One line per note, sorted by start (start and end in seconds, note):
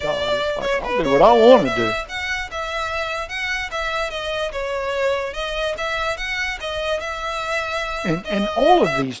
0.00 0.60 D5
0.60 0.81 C#5
0.83 1.03 B4
1.03 1.24 C#5
1.25 1.64 D5
1.64 2.05 E5
2.08 2.49 F#5
2.51 3.28 E5
3.28 3.69 F#5
3.71 4.10 E5
4.10 4.51 D#5
4.52 5.33 C#5
5.33 5.74 D#5
5.77 6.17 E5
6.17 6.58 F#5
6.60 7.00 D#5
7.00 8.23 E5
8.25 8.84 D#5
8.84 9.02 E5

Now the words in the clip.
God. It's like, I'll do what I want to do. And, and all of these